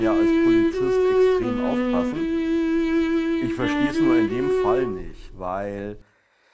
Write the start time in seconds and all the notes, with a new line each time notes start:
0.00 E4
0.73 F#4
1.41 B3
2.15 E4
3.60 D4
3.94 E4
4.28 F#4